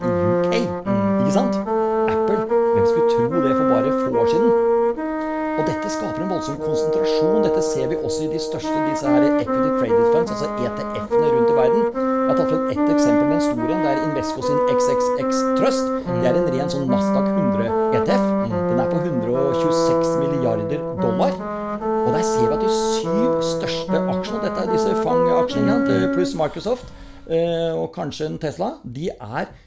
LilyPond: \new Staff \with { instrumentName = "bassoon" } { \time 4/4 \tempo 4 = 73 f4 g4 a4 ais4 | c'4 ais4 dis'2 | dis2~ dis8 dis'8 d'8 c'8 | ais8 gis4 ais4 c'4 d'8~ |
d'8 dis'4 b4 c'4 f8~ | f8 g4 a8 g8 f4 e8~ | e4. fis8 gis8 a4. | e4 fis8 gis8 a8 b8 cis'4 | }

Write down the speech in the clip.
i UK. Ikke sant? Apple. Hvem skulle tro det for bare få år siden? Og dette skaper en voldsom konsentrasjon. Dette ser vi også i de største disse her equity traded funds, altså ETF-ene rundt i verden. Jeg har tatt frem ett eksempel med en stor en. Det er Invesco sin XXX Trust. Det er en ren sånn Nasdaq 100-ETF. Den er på 126 milliarder dollar. Og der ser vi at de syv største aksjene, og dette er disse FANG-aksjene, mm, pluss Microsoft eh, og kanskje en Tesla, de, er,